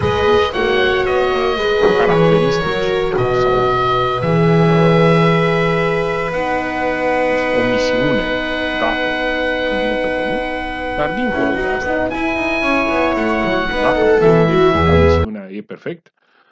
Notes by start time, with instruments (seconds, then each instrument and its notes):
0.00 double bass G#3, horn G#4, viola B4, oboe D#5
0.52 double bass A#3, horn F#4, viola C#5, oboe F#5
1.05 double bass B3, oboe D#5
1.33 double bass A#3
1.56 double bass G#3, horn G#4, viola B4
1.86 double bass F#3
2.09 double bass E3, oboe C#5
2.61 double bass F#3, horn F#4, viola A#4
3.15 double bass B2, viola B4, oboe D#5
4.21 double bass E3, horn G#4, oboe E5
6.31 double bass B3, horn D#4, oboe F#5
11.33 double bass C#4, horn E4
11.54 double bass D#4, horn F#4
11.83 double bass B3, horn D#4
12.10 horn E4, double bass E4, oboe G#5
12.35 double bass D#4
12.61 double bass C#4, viola C#5
12.88 double bass B3
13.16 double bass A3, oboe F#5
13.43 double bass F#3
13.68 double bass B3, horn D#4, viola B4
13.95 viola A4
14.18 double bass E3, horn E4, oboe E5
14.47 viola F#4
14.72 double bass E2, viola G#4
14.87 horn B3